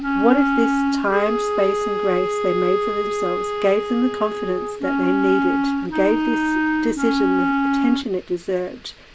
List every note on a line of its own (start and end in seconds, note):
0.00 1.07 C#4
1.08 4.80 G#4
4.80 5.87 C#4
5.89 6.95 D#4
6.95 8.02 C#4